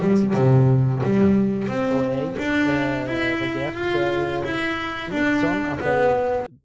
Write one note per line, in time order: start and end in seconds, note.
0.00 0.33 G3
0.33 1.02 C3
1.03 1.67 G3
1.67 2.36 C4
2.38 3.07 D4
3.07 3.74 E4
3.74 4.42 F4
4.43 5.10 E4
5.10 5.79 D4
5.80 6.46 B3